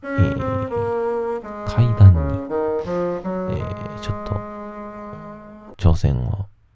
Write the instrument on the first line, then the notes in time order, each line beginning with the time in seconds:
bassoon
0.02 C#4
0.38 C4
0.69 A#3
1.43 G#3
2.13 C#3
2.48 D#3
2.84 F3
3.23 F#3
3.58 G#3